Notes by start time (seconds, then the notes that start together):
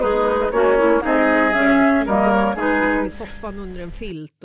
0.00 G#3 D#4 G#4 B4
0.51 A#3 C#4 F#4 C#5
0.78 E4
0.99 C4 D#4 G#4 D#5
1.52 C#4 E5
2.05 G3 A#3 A#4 D#5
2.31 C#5
2.54 G#3 D#4 G#4 B4